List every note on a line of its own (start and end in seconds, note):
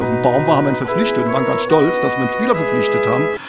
0.00 0.84 B2
0.00 0.84 D#4
0.00 0.83 F#4
0.00 1.27 B4
0.84 2.52 B3
0.84 1.68 E4
0.84 1.27 G#4
1.27 1.68 A#4
1.27 1.69 C#5
1.68 2.53 F#4
1.68 3.37 B4
1.68 2.53 D#5
2.52 3.37 G#3
2.52 3.37 G#4
2.52 3.37 E5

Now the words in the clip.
auf dem Baum war, haben wir ihn verpflichtet und waren ganz stolz, dass wir einen Spieler verpflichtet haben.